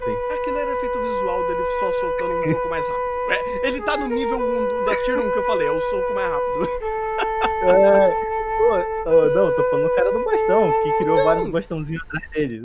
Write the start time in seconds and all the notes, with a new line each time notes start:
0.00 B4
3.78 G#4
4.09 A#4
4.37 B4
6.80 A4
9.08 B4
10.28 A4